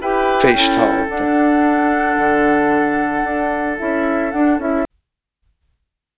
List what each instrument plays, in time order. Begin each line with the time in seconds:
0.00 bassoon E4, clarinet G4, oboe B4, flute G5
0.52 bassoon C#4, clarinet E4, oboe A4
1.06 clarinet D4, bassoon D4, flute F#5
2.17 bassoon D3
3.23 bassoon D4
3.77 bassoon C#4, clarinet E4, flute E5
4.31 bassoon D4, clarinet D4, flute F#5
4.58 bassoon C#4, clarinet E4, flute E5